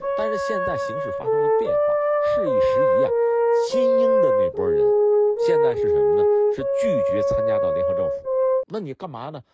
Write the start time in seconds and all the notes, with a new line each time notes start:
0.00 C#5
1.24 A4
1.65 D5
2.45 C5
3.07 A#4
3.70 C5
4.54 G#4
5.36 A#4
5.73 G#4
6.57 C#5
8.24 C5